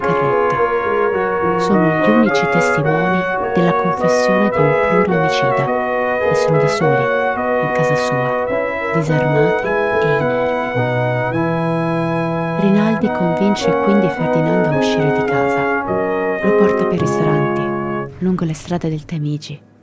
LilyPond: <<
  \new Staff \with { instrumentName = "trumpet" } { \time 4/4 \tempo 4 = 106 cis''2. dis''4 | f''4 fis''4 cis''4 dis''4 | e''4 fis''8. e''16 dis''4. e''8 | fis''4 dis''2 e''4 |
fis''4 gis''4 fis''2 | gis''2. fis''4~ | fis''2 gis''8 fis''8 f''4 | dis''2 cis''2 | }
  \new Staff \with { instrumentName = "horn" } { \time 4/4 gis'4 ais'2~ ais'8 c''8 | cis''2. b'4~ | b'4 cis''4 b'2 | cis''4 b'2~ b'8 ais'8 |
b'1~ | b'1 | cis''4 b'8 a'8 gis'2 | ais'4 gis'8 fis'8 f'2 | }
  \new Staff \with { instrumentName = "trombone" } { \time 4/4 f'2 fis'2 | gis'4 fis'2. | gis'4 fis'2 gis'4 | fis'2. e'4 |
dis'4 e'2 dis'4 | e'2. dis'4 | cis'4 dis'2 cis'4~ | cis'4 c'4 gis2 | }
  \new Staff \with { instrumentName = "tuba" } { \time 4/4 cis'8 b8 ais8 gis8 fis8 f8 dis8 dis'8 | cis'8 b8 ais8 fis8 ais4 b4 | ais8 gis8 ais4 b4 ais8 gis8 | ais4 b2 cis'4 |
b8 a8 gis8 a8 b4 b,4 | e2. b4 | ais4 b4 c'4 cis'4 | fis4 gis4 cis2 | }
>>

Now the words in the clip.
Carretta. Sono gli unici testimoni della confessione di un pluriomicida e sono da soli, in casa sua, disarmati e inermi. Rinaldi convince quindi Ferdinando a uscire di casa. Lo porta per ristoranti, lungo le strade del Tamigi,